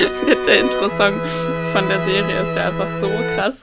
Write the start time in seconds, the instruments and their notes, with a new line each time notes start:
0.00 cello B3, viola F#4, violin B4 D#5
0.85 cello E3, viola G#4, violin E5
3.02 viola A4, violin F#5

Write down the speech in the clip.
der, der Intro-Song von der Serie ist ja einfach so krass.